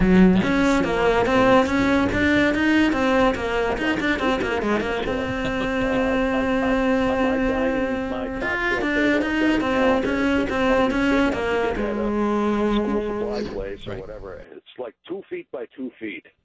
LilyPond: \new Staff \with { instrumentName = "cello" } { \time 4/4 \tempo 4 = 143 fis4 cis'4 ais4 c'4 | cis'4 d'4 dis'4 c'4 | ais4 dis'8 d'8 c'8 ais8 gis8 ais8 | c'1~ |
c'1 | f'4 d'4 dis'4 c'4 | cis'4 c'4 cis'4 ais4 | gis1 | }